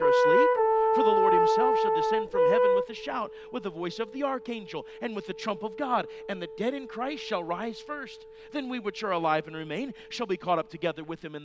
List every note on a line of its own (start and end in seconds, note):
0.00 0.56 B4
0.56 2.29 A4
2.33 2.87 B4
2.87 11.23 A4